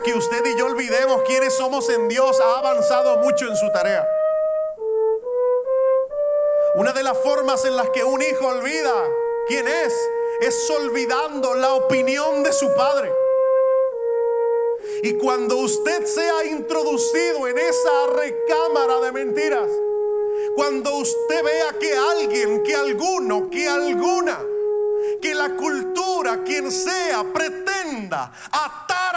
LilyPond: \new Staff \with { instrumentName = "horn" } { \time 4/4 \tempo 4 = 69 ais'4 c''4 ais'8 c''8 d''4 | dis''4. a'8 b'8 c''8 d''4 | c''2 ais'2~ | ais'4 c''4 cis''4 c''4 |
ais'4 gis'2 ais'4 | b'4 ais'4 gis'2 | ais'4 gis'4. fis'8 f'4 | gis'4 fis'2. | }